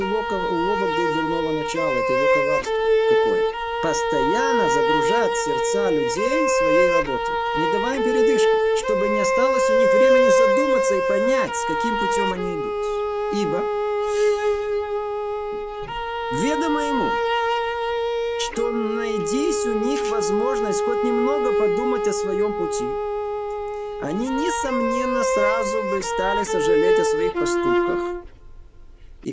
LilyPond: \new Staff \with { instrumentName = "violin" } { \time 4/4 \tempo 4 = 68 ais'2 c''4 a'4 | ais'2. c''4 | ais'4 a'4 c''2~ | c''4 ais'4 gis'2~ |
gis'2 ais'2~ | ais'4 gis'2.~ | gis'2.~ gis'8 ais'8 | c''4. ais'8 a'4 f'4 | }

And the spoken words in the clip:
уловок, уловок дурного начала, это его коварство. Какое? Постоянно загружать сердца людей своей работой. Не давая им передышки, чтобы не осталось у них времени задуматься и понять, с каким путем они идут. Ибо ведомо ему, что найдись у них возможность хоть немного подумать о своем пути, они, несомненно, сразу бы стали сожалеть о своих поступках и